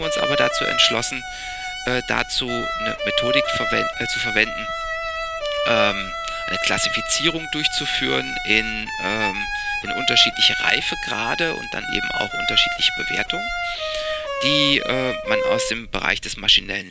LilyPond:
\new Staff \with { instrumentName = "violin" } { \time 4/4 \tempo 4 = 122 d''4 e''4 fis''2~ | fis''4 e''4 d''4 e''4 | fis''4 e''2 d''4 | e''2. fis''4~ |
fis''2 a''4 gis''4 | f''4 fis''4 gis''2 | fis''4 f''4 fis''4 f''4 | dis''4 cis''4 dis''4 c''4 | }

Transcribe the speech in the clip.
uns aber dazu entschlossen, äh, dazu eine Methodik verwend äh, zu verwenden, ähm, eine Klassifizierung durchzuführen in, ähm, in unterschiedliche Reifegrade und dann eben auch unterschiedliche Bewertungen, die äh, man aus dem Bereich des maschinellen